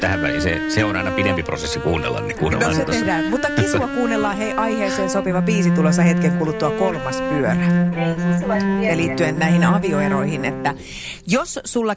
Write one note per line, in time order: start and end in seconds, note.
0.00 0.48 D4
0.48 0.96 D#4
0.96 1.40 C4
1.40 2.36 A#3
2.40 2.88 D#3
2.88 3.32 D#4
3.32 3.80 D4
3.83 4.30 C#4
4.30 5.26 C4
5.27 6.46 F3
6.46 6.94 A3
6.95 7.43 C4
7.44 7.92 F3
7.95 8.16 E3
8.16 8.40 F3
8.43 8.88 G3
8.88 9.34 C3
9.34 9.81 F3
9.81 10.29 G3
10.29 10.77 C3